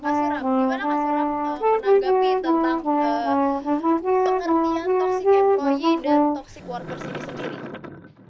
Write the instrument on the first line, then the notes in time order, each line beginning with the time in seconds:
saxophone
0.00 D4
0.39 C4
0.79 D4
1.60 A4
1.83 G4
2.01 F#4
2.41 E4
2.82 D4
3.21 C#4
3.62 D4
3.80 E4
4.01 F#4
4.42 E4
4.82 F#4
5.21 G4
5.58 C#4
5.79 E4
6.02 D4